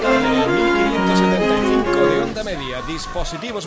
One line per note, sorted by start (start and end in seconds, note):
0.00 0.23 A3
0.00 0.44 C4
0.00 0.21 C5
0.00 0.25 F5
0.21 0.70 A#3
0.21 0.32 A#4
0.21 0.48 D#5
0.36 0.46 A4
0.44 1.35 C#4
0.44 0.92 F4
0.44 0.91 F5
0.71 0.94 G#3
0.91 1.40 F#3
0.91 1.38 A#4
0.91 1.83 D#5
1.38 1.85 G#3
1.38 1.83 C4
1.38 1.61 G#4
1.62 1.85 F#4
1.83 2.33 C#3
1.83 2.29 G#3
1.83 2.31 F4
1.83 2.29 C#5